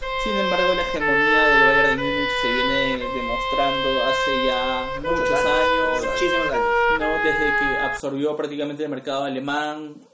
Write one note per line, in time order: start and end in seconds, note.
0.01 1.00 C5
1.00 1.97 A4
1.97 2.97 B4
3.00 5.00 C5
5.03 6.01 B4
6.01 6.51 C5
6.52 7.00 A#4
7.00 8.00 G#4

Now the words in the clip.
Sin embargo, la hegemonía del Bayern de Múnich se viene demostrando hace ya muchos, años, exacto. Muchísimos años. no desde que absorbió prácticamente el mercado alemán,